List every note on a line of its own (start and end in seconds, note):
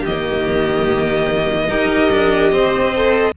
0.00 1.69 D#3
0.00 1.64 G4
0.00 3.32 D#5
0.06 1.70 A#3
1.68 2.10 D#4
1.68 2.93 G4
1.68 2.51 A#4
2.11 2.51 D4
2.51 3.32 C4
2.51 3.32 C5
2.96 3.32 A4